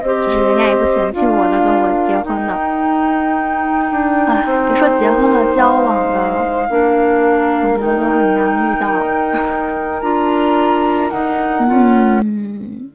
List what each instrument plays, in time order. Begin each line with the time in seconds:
0.00 bassoon C4, clarinet G4, saxophone C5, flute D#5
1.11 bassoon D4, clarinet F4, saxophone A#4, flute F5
2.21 clarinet D#4, bassoon D#4, flute G5
3.91 bassoon D4
4.45 bassoon C4, saxophone C5
5.00 bassoon A#3
5.56 bassoon G#3, flute F5
6.69 bassoon A#3, clarinet D4, saxophone A#4
7.78 bassoon D#3, clarinet D#4, flute G5
8.91 bassoon D#4
10.00 bassoon D4, clarinet F4, flute A#5
11.09 bassoon D#4, clarinet D#4, flute F#5
11.66 bassoon C#4, clarinet F4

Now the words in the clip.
就是人家也不嫌弃我的，跟我结婚的，哎，别说结婚了，交往的，我觉得都很难遇到，嗯。